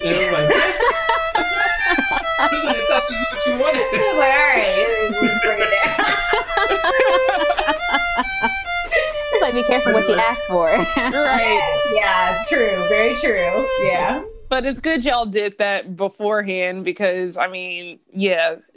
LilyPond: \new Staff \with { instrumentName = "violin" } { \time 4/4 \tempo 4 = 135 d''2 e''4 f''4 | g''4 e''4 d''4 e''8 d''8 | c''2~ c''8 d''8 e''8 f''8~ | f''8 e''4 f''4 e''4 c''8~ |
c''8 d''8 dis''8 f''4 g''4 f''8 | dis''8 d''2.~ d''8 | e''4 f''4 d''4 e''4 | d''2 c''2 | }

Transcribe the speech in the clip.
And I was like, I was like, I thought this is what you wanted. I was like, all right, let's bring it down. It's like be careful what you ask for. right. yeah, true. Very true. Yeah. But it's good y'all did that beforehand because, I mean, yeah,